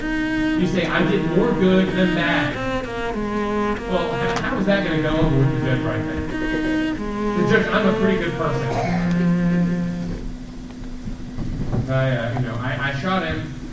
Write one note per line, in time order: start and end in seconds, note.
0.00 0.61 D#4
0.61 1.87 D#3
1.91 2.20 D#4
2.20 2.51 D4
2.54 2.84 C4
2.84 3.13 A#3
3.13 3.77 G#3
3.77 4.39 A#3
4.39 6.29 D#3
6.31 6.94 D#4
6.97 7.60 G#3
7.61 8.22 A3
8.22 8.84 A#3
8.84 10.10 F3